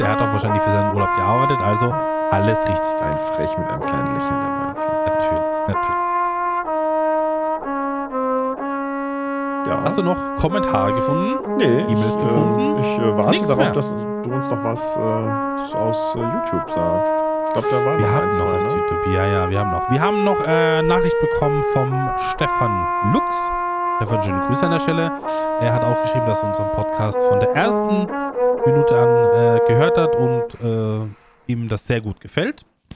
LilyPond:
\new Staff \with { instrumentName = "trombone" } { \time 4/4 \tempo 4 = 63 cis'8 dis'8 f'4 dis'2 | cis'4 dis'4 f'4 dis'4 | cis'8 c'8 cis'2 c'4 | gis2. cis'8 dis'8 |
cis'8 dis'8 e'8 dis'4 gis'4.~ | gis'8 fis'8 gis'8 ais'4 gis'8 fis'8 f'8~ | f'4~ f'16 dis'16 cis'4 dis'4.~ | dis'8 b8 gis8 cis'16 b16 ais2 | }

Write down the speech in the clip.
Er hat auch wahrscheinlich für seinen Urlaub gearbeitet. Also alles richtig gemacht. ein frech mit einem kleinen Lächeln dabei auf jeden Fall. Natürlich, natürlich. Ja. Hast du noch Kommentare gefunden? nee, E-Mails ich, gefunden? Äh, ich äh, warte Nix darauf, mehr. dass du uns noch was äh, aus äh, YouTube sagst. Ich glaube, da waren Wir noch haben ein, noch zwei, aus ne? YouTube. Ja, ja, wir haben noch. Wir haben noch äh, Nachricht bekommen vom Stefan Lux. Stefan, schöne Grüße an der Stelle. Er hat auch geschrieben, dass er unseren Podcast von der ersten Minute an äh, gehört hat und äh, ihm das sehr gut gefällt.